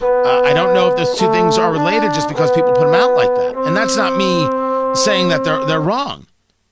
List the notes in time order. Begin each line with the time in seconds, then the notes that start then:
0.00 B3
1.17 A3
1.74 D4
2.35 B3
3.53 C4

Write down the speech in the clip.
uh, I don't know if those two things are related just because people put them out like that. And that's not me saying that they're they're wrong.